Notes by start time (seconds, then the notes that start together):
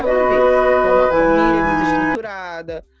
0.00 B3 F#4 B4 D#5
1.10 E3 E4 G#5
1.64 D#4